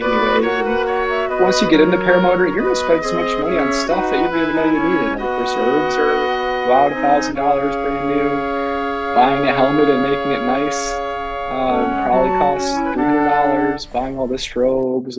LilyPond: <<
  \new Staff \with { instrumentName = "flute" } { \time 4/4 \tempo 4 = 139 d''4 fis''4. e''8 dis''4 | cis''2 dis''2 | e''4 fis''4 gis''2 | fis''1 |
gis''4 f''2.~ | f''1~ | f''2. fis''4 | a''4 gis''4 fis''2 | }
  \new Staff \with { instrumentName = "oboe" } { \time 4/4 b'4 cis''8 b'8 cis''4 b'4 | ais'2 b'4 dis''4 | cis''4 b'2 cis''4 | dis''1~ |
dis''4 cis''2.~ | cis''1~ | cis''1~ | cis''4.~ cis''16 b'16 a'2 | }
  \new Staff \with { instrumentName = "clarinet" } { \time 4/4 fis'1~ | fis'2. gis'4~ | gis'4 fis'4 e'2 | fis'1 |
dis'4 gis'2.~ | gis'1~ | gis'2. cis'4 | fis'4. e'8 d'2 | }
  \new Staff \with { instrumentName = "bassoon" } { \time 4/4 b4 ais2 b4 | fis2 b4 c'4 | cis'4 dis'4 e'8 dis'8 cis'4 | b1 |
c'4 cis'2.~ | cis'1~ | cis'2. a8 gis8 | fis4 cis'4 d'2 | }
>>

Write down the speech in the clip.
anyway, and once you get into paramotor, you're going to spend so much money on stuff that you didn't even know you needed. Like reserves are about a thousand dollars brand new. Buying a helmet and making it nice um, probably costs three hundred dollars. Buying all the strobes